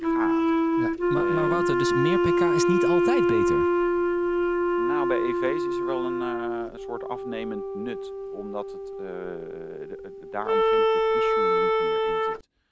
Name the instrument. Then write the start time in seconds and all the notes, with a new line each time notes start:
clarinet
0.00 E4
0.97 F4
6.68 G4
10.45 A4